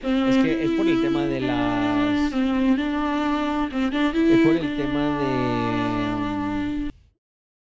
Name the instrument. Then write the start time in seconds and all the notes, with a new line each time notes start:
viola
0.03 C4
0.47 E4
1.40 D4
2.31 C4
2.77 D4
3.71 C4
3.91 D4
4.13 E4
4.62 D4